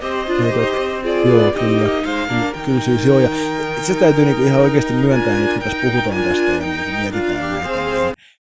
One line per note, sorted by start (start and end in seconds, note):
0.00 0.27 C4
0.00 0.26 G4
0.00 1.02 C5
0.00 1.02 D#5
0.27 0.49 D4
0.27 0.49 F4
0.49 0.75 D#4
0.49 1.00 G4
0.77 1.27 C4
1.02 1.54 F4
1.02 1.53 G#4
1.02 1.55 D5
1.27 1.52 B3
1.53 1.78 C4
1.53 2.28 D#4
1.53 2.03 G4
1.53 2.04 D#5
1.78 2.03 A#3
2.04 2.27 G#3
2.04 2.27 C5
2.04 2.53 F5
2.27 2.53 A#3
2.27 2.53 D4
2.27 7.61 A#4
2.53 4.58 D#3
2.53 5.09 D#4
2.53 5.07 G5
4.60 5.11 D#4
5.09 5.61 D4
5.09 5.60 F4
5.09 5.60 G#5
5.60 6.12 D#4
5.60 6.11 G5
6.11 6.62 D4
6.11 6.60 F4
6.11 6.60 G#5
6.60 7.11 D#4
6.60 7.11 G5
7.11 7.62 D4
7.11 7.38 F4
7.11 8.13 F5
7.40 7.63 G4
7.62 8.14 C4
7.62 8.14 G#4
7.62 8.13 C5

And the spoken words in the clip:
mutta et, joo, kyllä. Kyllä, kyllä siis joo, ja itse asiassa täytyy niinku ihan oikeasti myöntää nyt, kun tässä puhutaan tästä ja niinku mietitään näitä, niin